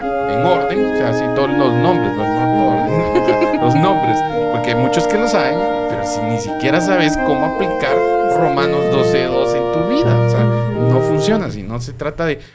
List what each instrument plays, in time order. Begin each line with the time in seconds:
0.00 horn C#4, tuba C#4, violin G#4, flute F5
0.72 tuba C4, horn D#4, flute G#5
1.43 tuba D4, horn F4, violin A#4
2.17 horn D#4, tuba D#4, flute G5
2.83 tuba G#3, violin C5
2.90 flute G#5
3.55 tuba D#3, violin A#4, flute G5
4.28 tuba A#3, horn D4, flute F5
6.45 horn D#4, tuba D#4, flute G5
6.80 tuba D4
7.17 tuba C4, violin C5
7.54 tuba A#3
7.85 tuba A3, horn F4, flute F5
8.55 tuba F3, violin A4, flute D#5
9.29 tuba A#3, violin A#4, flute D5
10.02 tuba A#2
10.71 tuba D#3, horn G4, flute D#5